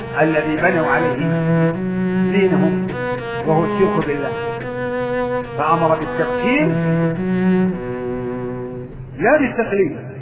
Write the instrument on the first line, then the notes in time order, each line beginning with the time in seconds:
cello
0.00 A#3
0.60 B3
1.19 E3
1.74 F#3
2.91 B3
3.18 A#3
3.44 G#3
4.04 A#3
4.62 B3
5.44 A#3
6.03 B3
6.58 E3
7.16 F#3
7.72 B2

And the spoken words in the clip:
الذي بنوا عليه دينهم وهو الشرك بالله. فأمر بالتفكير لا بالتقليد.